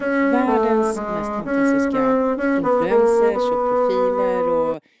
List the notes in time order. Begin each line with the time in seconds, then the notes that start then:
0.00 C#4
0.46 A3
0.95 G#3
1.44 C#4
1.92 C4
2.37 C#4
2.63 B3
2.89 A#3
3.32 B3